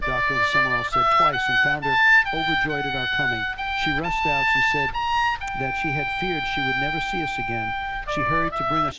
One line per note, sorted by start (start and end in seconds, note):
0.01 0.91 D5
0.91 1.32 E5
1.32 1.77 F#5
1.82 2.25 A5
2.25 2.68 G5
2.68 3.56 F#5
3.56 4.01 G5
4.03 4.92 A5
4.93 5.38 A#5
5.40 8.07 G5
8.07 8.51 D5
8.51 8.91 E5